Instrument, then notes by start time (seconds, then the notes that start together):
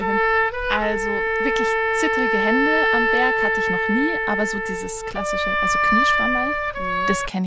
oboe
0.00 A4
0.52 B4
0.80 A4
5.14 D5
6.73 C#5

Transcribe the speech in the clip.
hin? Also wirklich zittrige Hände am Berg hatte ich noch nie, aber so dieses klassische, also Knieschwammerl, Mhm. das kenne